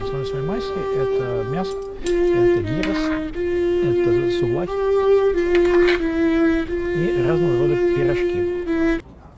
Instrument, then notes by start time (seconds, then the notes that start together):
viola
0.00 G4
2.04 F4
2.63 D#4
3.35 F4
4.67 G4
5.33 F4
5.99 E4
6.68 F4
8.66 E4